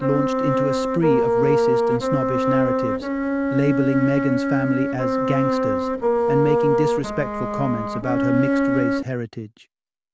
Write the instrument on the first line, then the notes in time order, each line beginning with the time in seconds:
bassoon
0.00 C4
1.01 A#3
2.00 C4
3.00 C#4
4.97 C4
6.00 A#3
7.02 G#3
8.01 C#4